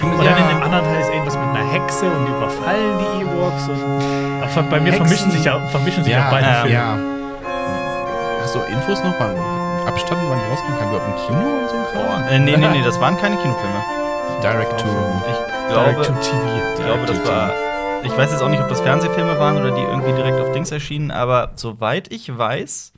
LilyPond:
<<
  \new Staff \with { instrumentName = "violin" } { \time 4/4 \tempo 4 = 93 cis''4 c''4 cis''2 | dis''4 f''2.~ | f''2.~ f''8 gis''8~ | gis''8 g''2 a''4.~ |
a''4. g''2 a''8~ | a''2~ a''8 g''4.~ | g''4 a''8 g''8 f''2 | e''4 d''2 c''4 | }
  \new Staff \with { instrumentName = "horn" } { \time 4/4 gis'1~ | gis'1~ | gis'2.~ gis'8 cis''8~ | cis''4. c''2~ c''8~ |
c''8 d''2 c''4.~ | c''4. d''4. c''8 d''8 | c''8 ais'8 a'4. gis'8 a'8 b'8 | c''2 b'4 g'4 | }
  \new Staff \with { instrumentName = "trombone" } { \time 4/4 f'4 dis'4 f'2 | c'4 cis'2.~ | cis'2.~ cis'8 f'8~ | f'4. e'4 f'4.~ |
f'2~ f'8 e'4 f'8~ | f'1 | e'2. d'4 | e'4 a'4 g'8 f'8 e'4 | }
  \new Staff \with { instrumentName = "double bass" } { \time 4/4 f8 fis8 gis4 cis4 cis'4 | gis4 cis2.~ | cis2~ cis8 cis'4 c'8~ | c'8 ais4 c'4 f4 f'8 |
e'8 d'8 c'8 ais4 c'4 f8~ | f8 f'8 e'8 d'8 c'8 ais8 a8 ais8 | c'4 cis'4 d'2 | a8 g8 f4 g4 c4 | }
>>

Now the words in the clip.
die- Und dann ja. in dem anderen Teil ist irgendwas mit einer Hexe und die überfallen die Ewoks. Und aber bei mir Hexen- vermischen sich, ja, vermischen sich auch beide ja, Filme. ja. Hast du Infos noch? Wann Abstand, wann die rauskamen? Kam die überhaupt im Kino und so ein Boah. Kram? Äh, nee, nee, nee, das waren keine Kinofilme. Direct to. Ich glaube, Direct to TV. ich glaube, das war. Ich weiß jetzt auch nicht, ob das Fernsehfilme waren oder die irgendwie direkt auf Dings erschienen, aber soweit ich weiß.